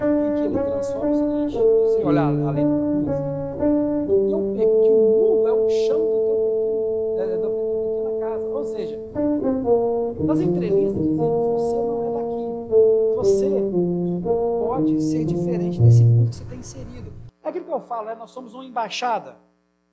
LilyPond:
\new Staff \with { instrumentName = "tuba" } { \time 4/4 \tempo 4 = 118 d'4 cis'4 d'4 a4 | d4 d'4 cis'4 d'4 | g4 a2.~ | a1~ |
a2 d'8 c'8 ais4 | dis8 f8 g8 dis8 ais2~ | ais4 a4 g4 f4 | ais4 dis4 f4 ais,4 | }